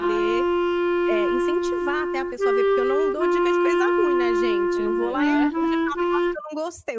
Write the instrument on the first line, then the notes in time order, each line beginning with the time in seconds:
clarinet
0.00 F4
2.38 G4
3.17 F4
5.13 D4
5.50 E4
5.95 F4